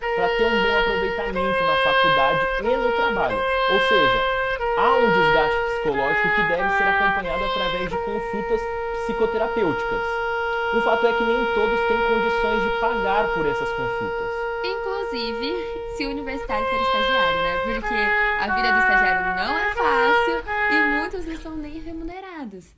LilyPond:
\new Staff \with { instrumentName = "oboe" } { \time 4/4 \tempo 4 = 91 ais'2 c''2 | ais'4 c''2 ais'4~ | ais'4 gis'4 g'4 c''4 | ais'1~ |
ais'1~ | ais'1~ | ais'4 c''2 gis'4 | fis'4. gis'8 ais'4 gis'4 | }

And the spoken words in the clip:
para ter um bom aproveitamento na faculdade e no trabalho. Ou seja, há um desgaste psicológico que deve ser acompanhado através de consultas psicoterapêuticas. Um fato é que nem todos têm condições de pagar por essas consultas. Inclusive, se o universitário for estagiário, né? Porque a vida do estagiário não é fácil e muitos não são nem remunerados.